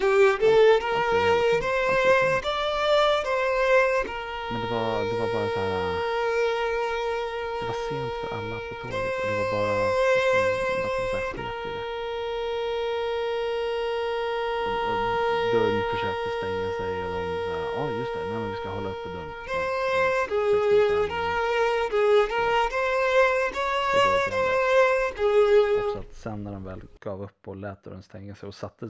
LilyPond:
\new Staff \with { instrumentName = "violin" } { \time 4/4 \tempo 4 = 74 g'8 a'8 ais'4 c''4 d''4 | c''4 ais'2.~ | ais'2. c''4~ | c''2 ais'2~ |
ais'1~ | ais'1 | c''4 gis'4 ais'4 gis'8 ais'8 | c''4 cis''4 c''4 gis'4 | }